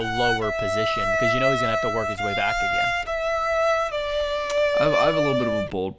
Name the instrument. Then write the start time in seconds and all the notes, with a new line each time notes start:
violin
0.00 F#5
0.41 E5
2.17 F5
3.06 E5
3.91 D5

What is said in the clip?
lower position because you know he's going to have to work his way back again. I have, I have a little bit of a bold